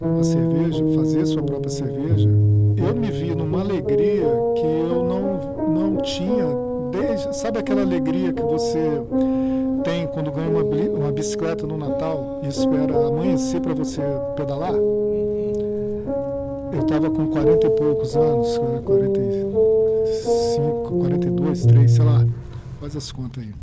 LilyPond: \new Staff \with { instrumentName = "tuba" } { \time 4/4 \tempo 4 = 86 e4 dis4 cis4 gis,4 | cis4 fis8 gis8 ais4 b8 cis'8 | dis'8 cis'8 b4 cis'4 c'4 | ais4 c'4 cis'4 gis4~ |
gis4 cis'4 c'8 ais8 c'4 | cis'4 gis2 cis'4 | dis'4 a4 ais4 g4 | a4 ais4 f4 ais,4 | }